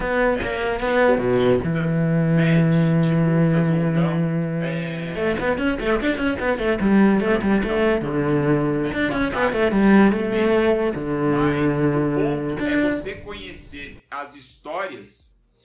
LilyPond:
\new Staff \with { instrumentName = "cello" } { \time 4/4 \tempo 4 = 148 b4 ais4 b4 b,4 | e1~ | e1~ | e8. a8 b8 cis'8 a8 d'8 cis'8 b16~ |
b16 a8 g4 a8 g8 a4 d16~ | d2 d'8 cis'8 b8 a8 | g4 a2 d4~ | d2. d'4 | }